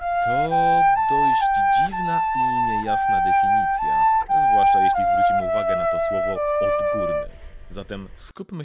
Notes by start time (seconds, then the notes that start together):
0.00 F5
0.49 G5
0.95 A5
1.41 G5
1.91 A5
2.85 G5
3.77 A5
4.28 G5
4.94 F5
5.41 E5
6.34 D5